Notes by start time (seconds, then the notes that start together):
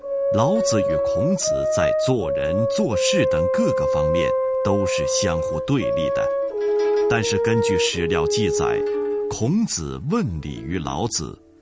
0.00 C#5
1.41 D#5
2.18 C#5
2.89 C5
5.78 C#5
6.51 G#4
7.20 A#4
7.93 G#4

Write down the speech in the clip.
老子与孔子在做人做事等各个方面都是相互对立的，但是根据史料记载，孔子问礼于老子，